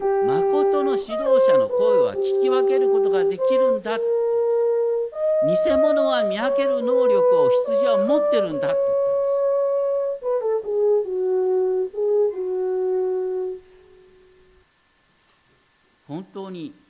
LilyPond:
\new Staff \with { instrumentName = "horn" } { \time 4/4 \tempo 4 = 141 g'2~ g'8 dis''8 c''4 | b'4 g'2. | c''4 ais'2. | dis''2. cis''4 |
b'2 cis''4 d''4 | cis''1 | b'8 a'8 gis'4 fis'2 | gis'4 fis'2. | }